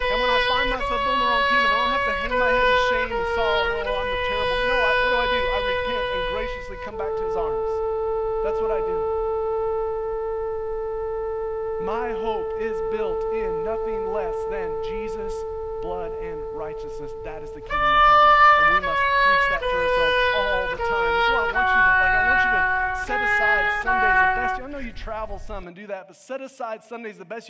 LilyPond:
\new Staff \with { instrumentName = "oboe" } { \time 4/4 \tempo 4 = 78 b'4 cis''2 b'4 | ais'4 b'2.~ | b'4 a'2.~ | a'1~ |
a'1~ | a'2. d''4~ | d''8 cis''4 b'4. ais'4 | fis'2 gis'4 fis'4 | }